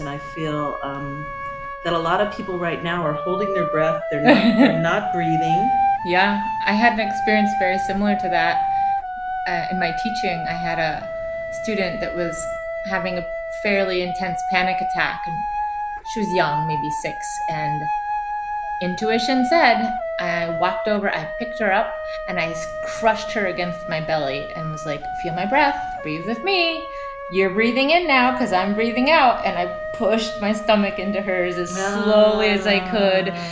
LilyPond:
\new Staff \with { instrumentName = "flute" } { \time 4/4 \tempo 4 = 60 cis''2. d''4 | e''4 fis''8 g''8 a''4 g''4 | fis''8 g''8 fis''2 e''4~ | e''2 fis''4 gis''4 |
a''4 gis''2 fis''4 | e''4 dis''2.~ | dis''4 fis''4 cis''2 | dis''1 | }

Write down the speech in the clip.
And I feel um, that a lot of people right now are holding their breath, they're not, they're not breathing. Yeah, I had an experience very similar to that. Uh, in my teaching, I had a student that was having a fairly intense panic attack, and she was young, maybe six. And intuition said, I walked over, I picked her up, and I crushed her against my belly and was like, Feel my breath, breathe with me. You're breathing in now because I'm breathing out. And I pushed my stomach into hers as slowly as I could.